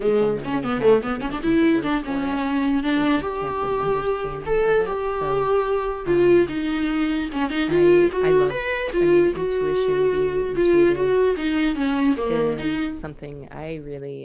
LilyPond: \new Staff \with { instrumentName = "viola" } { \time 4/4 \tempo 4 = 148 gis4 cis'8 b8 a8 b8 cis'16 d'16 e'8~ | e'8 d'8 cis'2 d'4 | g'2. a'4 | g'2. f'4 |
dis'2 cis'8 dis'8 f'4 | fis'4 b'4 f'4 fis'4~ | fis'2 f'4 fis'4 | dis'4 cis'4 ais4 dis'4 | }